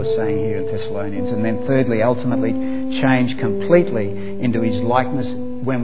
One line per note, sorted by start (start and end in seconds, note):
0.00 1.13 A3
1.15 2.28 B3
2.28 3.37 C4
3.37 4.50 G3
4.52 5.64 B3